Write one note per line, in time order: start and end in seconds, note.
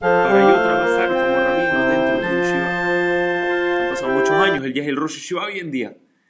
0.01 0.27 F3
0.01 0.28 A4
0.01 4.29 C5
0.01 1.12 F5
0.27 0.52 G3
0.27 0.55 G4
0.52 0.79 A3
0.52 1.66 F4
0.81 1.07 A#3
1.07 1.63 C4
1.07 2.21 G5
1.67 2.21 C3
1.67 2.22 E4
2.21 3.46 F3
2.21 4.02 F4
2.21 4.01 A5
3.47 4.03 F4
4.02 4.58 E4
4.02 4.57 G4
4.02 4.58 G5
4.29 4.57 D5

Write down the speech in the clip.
para yo trabajar como rabino dentro de la yeshiva. Han pasado muchos años, él ya es el Rosh Yeshiva hoy en día.